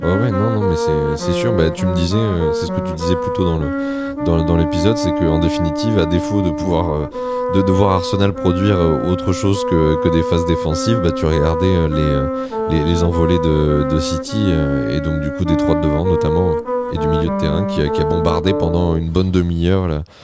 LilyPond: \new Staff \with { instrumentName = "bassoon" } { \time 4/4 \tempo 4 = 101 cis'8 c'8 ais4 f4 fis8 gis8 | ais8 fis8 b4 cis'4 d'4~ | d'1 | b2 c'2 |
b2 c'4 b4 | c'4 a4 b4 c'4 | cis'2 d'4 ais4 | b8 a8 g4 a4 d4 | }